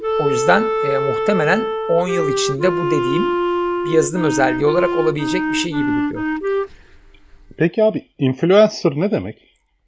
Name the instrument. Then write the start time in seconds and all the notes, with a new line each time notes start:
clarinet
0.00 A4
2.05 G4
2.58 F4
4.11 D#4
4.63 F4
5.14 D#4
5.68 D4
6.13 D#4
6.40 G4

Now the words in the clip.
O yüzden e, muhtemelen 10 yıl içinde bu dediğim bir yazılım özelliği olarak olabilecek bir şey gibi duruyor. Peki abi influencer ne demek?